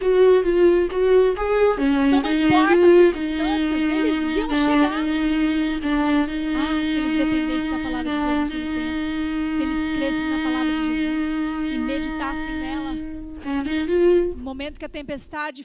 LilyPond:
\new Staff \with { instrumentName = "viola" } { \time 4/4 \tempo 4 = 134 fis'4 f'4 fis'4 gis'4 | cis'4 dis'4 f'4 dis'4~ | dis'2 d'4 dis'4~ | dis'4 d'4 dis'2~ |
dis'2 d'4 dis'4~ | dis'1~ | dis'1~ | dis'2 cis'8 dis'8 f'4 | }